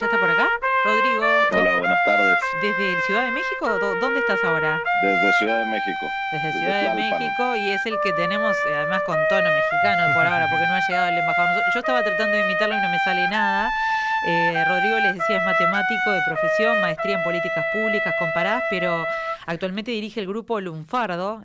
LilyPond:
\new Staff \with { instrumentName = "trumpet" } { \time 4/4 \tempo 4 = 99 ais'4 c''4 d''8 dis''8 f''4 | c''2 ais'2 | f''4 g''2.~ | g''4 d''2 dis''4 |
f''4 g''4 f''4. dis''8~ | dis''4 g''4 a''2 | g''4 e''4 fis''4 dis''4 | e''1 | }